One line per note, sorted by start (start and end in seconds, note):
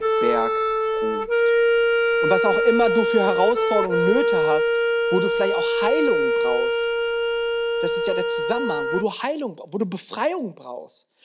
0.00 1.28 A4
1.28 3.53 A#4
3.54 3.86 A4
3.88 9.04 A#4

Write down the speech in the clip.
Berg ruft. Und was auch immer du für Herausforderungen, Nöte hast, wo du vielleicht auch Heilung brauchst, das ist ja der Zusammenhang, wo du Heilung, wo du Befreiung brauchst,